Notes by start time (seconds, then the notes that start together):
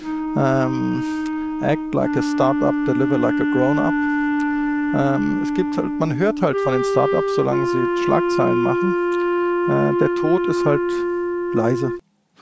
0.00 D#4
1.97 D4
6.50 G4
7.49 F4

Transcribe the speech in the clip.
ähm, act like a startup, deliver like a grown-up. Ähm, es gibt halt, man hört halt von den Startups, solange sie Schlagzeilen machen. Äh, der Tod ist halt leise.